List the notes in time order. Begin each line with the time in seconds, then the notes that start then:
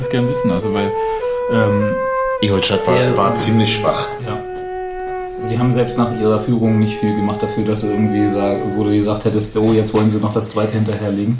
0.00 B4
0.61 A4
1.20 B4
1.79 C5
2.37 B4
2.70 A4
3.00 G#4
4.21 F#4
6.61 G#4
7.79 F#4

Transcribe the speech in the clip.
es gerne wissen, also weil ähm, Ingolstadt war, war ziemlich schwach. ja. Also die haben selbst nach ihrer Führung nicht viel gemacht dafür, dass irgendwie, sag, wo du gesagt hättest, oh, jetzt wollen sie noch das zweite hinterherlegen.